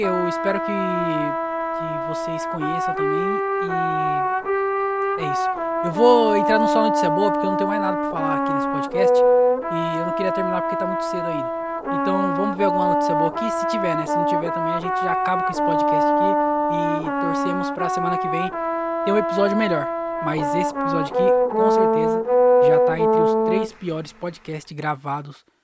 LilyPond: \new Staff \with { instrumentName = "trombone" } { \time 4/4 \tempo 4 = 81 e'2.~ e'8 fis'8 | g'4 fis'4 g'4 fis'8 e'8 | d'2. cis'4 | b4 e'2. |
cis'4 d'4 e'4 d'8 e'8 | fis'4 d'2 cis'4 | fis'4 e'2~ e'8 d'8 | cis'8 b8 a4 b4 a4 | }